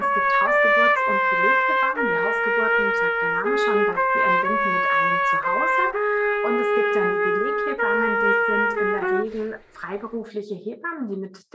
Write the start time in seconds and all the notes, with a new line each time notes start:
0.00 C#5
0.47 D5
0.96 C5
1.96 A#4
3.44 G#4
3.96 C5
4.43 C#5
5.43 C5
5.93 G#4
7.78 A#4
8.75 G#4
9.01 F#4